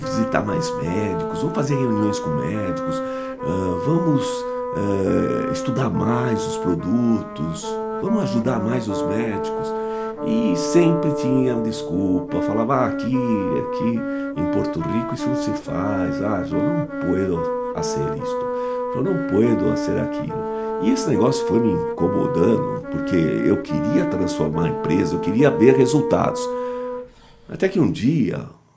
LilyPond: \new Staff \with { instrumentName = "bassoon" } { \time 4/4 \tempo 4 = 71 c'8 b8 a4 b4 c'4 | b2 c'4 a4 | gis4 a8 g8 fis8 d8 a4 | d2~ d8 d'8 cis'8 b8~ |
b8 cis'8 d'8 e'8 d'8 cis'4 d'8 | cis'8 b8 a8 b4 cis'8 d'4 | a4 ais4 b4 cis'4 | d'4 a4 ais4 b4 | }